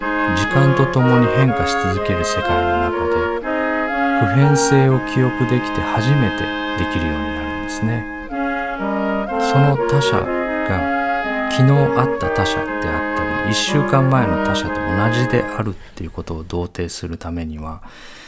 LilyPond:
<<
  \new Staff \with { instrumentName = "flute" } { \time 4/4 \tempo 4 = 123 c''4 cis''4 dis''4 f''4 | dis''4 f''4 cis''4 dis''4 | f''4 g''4 gis''2~ | gis''1~ |
gis''4 f''4 dis''4 f''4 | cis''4 dis''4 f''4 dis''4 | cis''2 c''2 | cis''4 dis''4 c''2 | }
  \new Staff \with { instrumentName = "oboe" } { \time 4/4 gis'2 ais'8 c''8 cis''4 | c''2 ais'4 gis'4~ | gis'4 ais'4 c''2~ | c''1~ |
c''4 gis'4 ais'4 c''4 | ais'4 gis'2.~ | gis'4 g'4 gis'2~ | gis'4 ais'4 gis'2 | }
  \new Staff \with { instrumentName = "clarinet" } { \time 4/4 dis'4 f'4 fis'4 gis'4~ | gis'4 f'2 dis'4 | cis'2 dis'2~ | dis'1~ |
dis'4 cis'2 c'4 | f'8 fis'8 f'8 dis'8 cis'4 c'4 | cis'4 dis'2. | f'4 dis'2. | }
  \new Staff \with { instrumentName = "bassoon" } { \time 4/4 gis4 f4 dis4 cis4 | gis4 a4 ais4 c'4 | cis'4 ais4 gis2~ | gis1~ |
gis4 cis'4 g4 a4 | ais4 c'4 cis'4 gis4 | ais4 dis4 gis2 | g8 f8 g4 gis2 | }
>>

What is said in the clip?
時間とともに変化し続ける世界の中で普遍性を記憶できて初めてできるようになるんですね。その他者が 昨日会った他者であったり1週間前の他者と同じであるっていうことを同定するためには